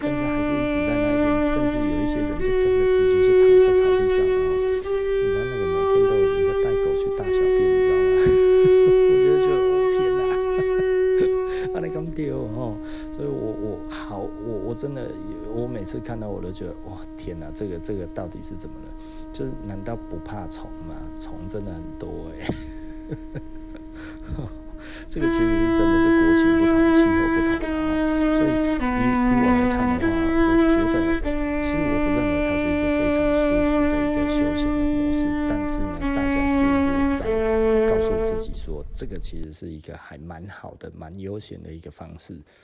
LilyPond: \new Staff \with { instrumentName = "viola" } { \time 4/4 \tempo 4 = 50 d'2 fis'2 | g'2 fis'2~ | fis'2 dis'2~ | dis'1~ |
dis'1~ | dis'4 e'2 dis'4 | b4 e'4 d'2~ | d'2 cis'4 a4 | }